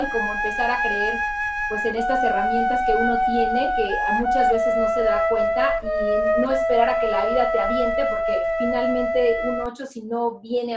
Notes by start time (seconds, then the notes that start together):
0.00 G#5
1.95 F#5
3.88 G#5
4.23 F#5
4.52 E5
5.82 D#5
6.48 E5